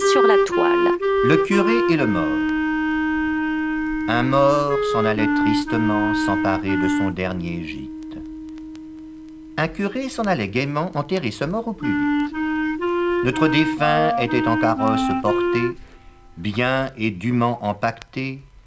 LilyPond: \new Staff \with { instrumentName = "clarinet" } { \time 4/4 \tempo 4 = 122 g'4 f'4 g'4 f'4 | dis'1~ | dis'4. gis'4 d'4 dis'8~ | dis'4. d'4 dis'4.~ |
dis'1~ | dis'1 | d'4 dis'4 f'4 dis'4 | ais4 dis'4 c'4 f'4 | }